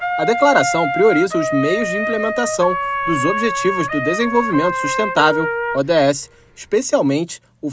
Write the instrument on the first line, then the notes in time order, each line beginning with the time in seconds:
trumpet
0.00 F5
1.30 D#5
2.59 C#5
3.88 D#5
4.20 C#5
4.52 C5
5.16 A#4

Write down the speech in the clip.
A declaração prioriza os meios de implementação dos Objetivos do Desenvolvimento Sustentável, ODS, especialmente o